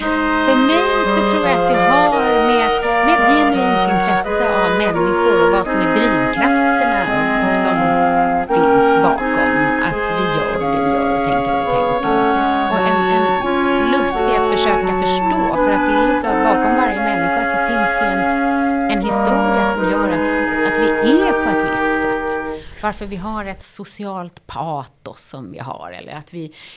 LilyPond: <<
  \new Staff \with { instrumentName = "flute" } { \time 4/4 \tempo 4 = 85 dis''2 f''4 fis''4 | f''4 fis''4 dis''4 cis''4 | dis''4 f''4 dis''4 f''4 | g''4 gis''2 f''4~ |
f''4 fis''4 a''4 gis''4 | fis''8 gis''8 a''4 gis''4 fis''4 | f''2. dis''8 cis''8 | b'4 ais'2. | }
  \new Staff \with { instrumentName = "oboe" } { \time 4/4 c''2~ c''8 d''8 dis''4 | d''4 dis''8 cis''8 b'4 ais'4 | gis'1 | ais'4 gis'4 c''4 cis''4~ |
cis''1~ | cis''2 b'4 a'8 gis'8~ | gis'2. ais'4~ | ais'8 gis'4. g'2 | }
  \new Staff \with { instrumentName = "clarinet" } { \time 4/4 dis'4 gis'2 ais'4~ | ais'2 gis'4 f'4 | dis'4 cis'4 c'2 | cis'4 dis'4 gis'2~ |
gis'4 cis'4 fis'4 f'4 | fis'4. e'8 d'4 dis'4 | cis'2. ais4 | dis'1 | }
  \new Staff \with { instrumentName = "bassoon" } { \time 4/4 gis4. g8 f4 dis4 | ais8 gis8 fis4 gis4 ais4 | c'4 cis'4 gis8 fis8 f4 | ais4 c'4 gis4 cis'4~ |
cis'8 b8 a8 gis8 fis4 cis'4 | a4 fis4 b4 c'4 | cis'2. g4 | gis4 dis2. | }
>>